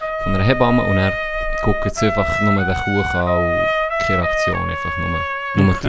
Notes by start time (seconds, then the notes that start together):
0.00 D#5
1.96 E5
2.58 F#5
3.26 D#5
3.89 E5
4.22 D#5
4.53 C#5